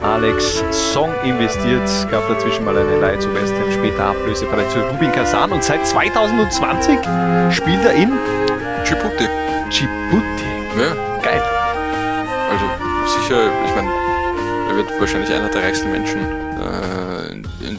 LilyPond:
<<
  \new Staff \with { instrumentName = "flute" } { \time 4/4 \tempo 4 = 115 d''4 e''4 fis''4 e''4~ | e''4 d''2.~ | d''8 e''4 f''4 g''4 gis''8~ | gis''8 g''4 f''4 g''4 gis''8~ |
gis''4. g''4 gis''4.~ | gis''4 g''8 f''4 g''4 a''8~ | a''8 ais''4 g''4 a''4 ais''8~ | ais''8 g''2.~ g''8 | }
  \new Staff \with { instrumentName = "viola" } { \time 4/4 a'2 d''2 | cis''4 a'4 b'2~ | b'8 c''4 b'4 c''4.~ | c''4 ais'8 gis'4 ais'4 gis'8~ |
gis'8 ais'2 c''4.~ | c''4. d''4 dis''4.~ | dis''8 d''4 c''2 ais'8~ | ais'1 | }
  \new Staff \with { instrumentName = "clarinet" } { \time 4/4 fis'4 e'4 b'2 | a'8 g'8 fis'4 g'2~ | g'4. f'4 g'4 f'8~ | f'8 e'4 c'4 cis'4 dis'8~ |
dis'8 ais4 dis'2~ dis'8~ | dis'8 gis'4 ais'2 c''8~ | c''8 f'4 g'4 f'4.~ | f'8 dis'2.~ dis'8 | }
  \new Staff \with { instrumentName = "cello" } { \time 4/4 d'4 cis'4 b8 a8 g4 | a4 d4 g4. c'8~ | c'4. d'4 e'4 f'8~ | f'8 c'4 f4 ais4 c'8~ |
c'8 d'4 dis'4 gis4.~ | gis4. ais4 dis'4 c'8~ | c'8 d'4 e'4 f'4 d'8~ | d'8 dis'2.~ dis'8 | }
>>